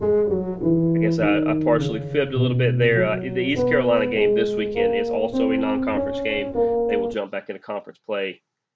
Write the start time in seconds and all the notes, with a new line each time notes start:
0.01 G#3
0.29 F#3
0.62 E3
1.19 D#3
1.77 C#3
2.35 B2
2.94 F#3
3.56 B3
4.15 G#3
4.75 A#3
5.32 C4
5.94 C#4
6.55 A#3